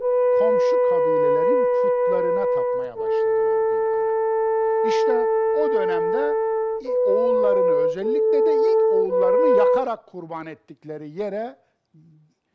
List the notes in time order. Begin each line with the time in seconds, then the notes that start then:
0.00 B4
2.95 A4
6.85 B4
8.01 A4
9.09 B4